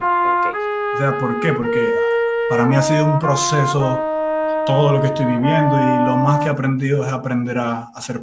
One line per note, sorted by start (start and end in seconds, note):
0.00 0.53 F4
0.53 1.61 G#4
1.63 2.70 A#4
2.70 3.22 D#4
3.22 3.76 F4
3.79 5.42 D#4
5.42 6.50 D4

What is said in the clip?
Ok. O sea, ¿por qué? Porque para mí ha sido un proceso todo lo que estoy viviendo y lo más que he aprendido es aprender a, ser